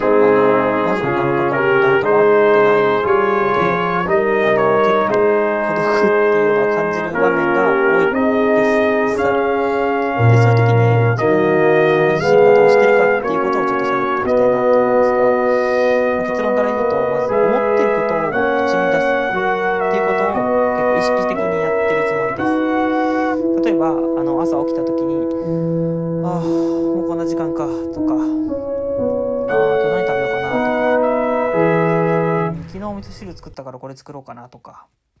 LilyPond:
<<
  \new Staff \with { instrumentName = "trumpet" } { \time 4/4 \tempo 4 = 59 gis'4. ais'8 c''4 cis''4 | dis''8 cis''8 c''2 ais'4 | dis''4 f''2 dis''4 | f''4 cis''4 dis''2~ |
dis''4 e''4 fis''4. e''8 | dis''4 e''4 fis''4 gis''4~ | gis''1~ | gis''4 fis''4. e''4. | }
  \new Staff \with { instrumentName = "horn" } { \time 4/4 dis'4 f'8 g'8 gis'2 | ais'4 gis'2 f'8 g'8 | gis'2 ais'4 fis'4 | gis'4 fis'2. |
b'2 cis''4 ais'4 | b'4 ais'4 b'2~ | b'1 | cis''2 b'2 | }
  \new Staff \with { instrumentName = "trombone" } { \time 4/4 c'4 cis'4 dis'4 f'4 | dis'2. cis'4 | dis'4 cis'2 ais4 | b4 cis'4 b2 |
fis'4 gis'4 cis'4 fis'4~ | fis'4 e'4 fis'4 e'4~ | e'1~ | e'2 dis'4 gis'4 | }
  \new Staff \with { instrumentName = "tuba" } { \time 4/4 gis4 cis4 gis4 g8 f8 | g4 gis2 ais4 | c'4 cis'4 ais,4 dis4 | gis4 ais4 b2~ |
b8 ais8 gis4 ais4 fis4 | b4 cis'4 dis'4 e'4~ | e'4 e4 e'4. dis'8 | cis'8 b8 a4 b4 e4 | }
>>